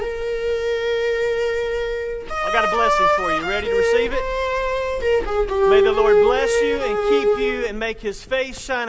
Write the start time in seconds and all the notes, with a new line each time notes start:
0.00 A#4
2.29 D#5
2.75 D5
3.18 D#5
3.41 F5
3.64 A#4
4.11 C5
5.01 A#4
5.25 G#4
5.48 G4
5.93 G#4
6.36 A#4
6.79 G#4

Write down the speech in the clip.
me. I got a blessing for you. Ready to receive it? May the Lord bless you and keep you and make his face shine